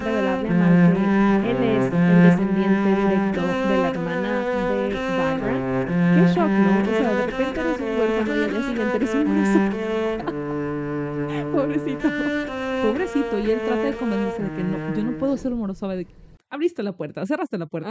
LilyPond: \new Staff \with { instrumentName = "cello" } { \time 4/4 \tempo 4 = 125 c'4 f4 g4 c4 | f4 g2 c'4~ | c'16 b2 c'4 c8.~ | c16 f4 g4 a8 b8 c'8 b16~ |
b16 a4 d'8 cis'8 b8 a8 g8.~ | g16 a4 d2~ d8.~ | d4 d'4 c'4 ais4 | a4 ais4 dis2 | }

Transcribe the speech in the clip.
Revelarle a Mal que él es el descendiente directo de la hermana de Bagra. Qué shock, ¿no? O sea, de repente eres un huérfano y al día siguiente eres un moroso. Pobrecito. Pobrecito, y él trata de convencerse de que no, yo no puedo ser de que abriste la puerta, cerraste la puerta.